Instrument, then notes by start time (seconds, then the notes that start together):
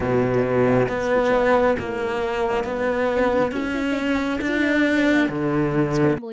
cello
0.00 B2
0.88 B3
1.79 A#3
2.64 B3
3.51 C#4
4.41 D4
5.29 D3